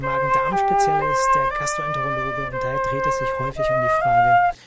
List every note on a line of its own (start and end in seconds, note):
0.01 0.51 C5
0.51 1.00 G4
1.00 1.50 C5
1.50 2.51 D5
2.51 3.52 C5
3.56 4.01 D#5
4.01 4.51 F5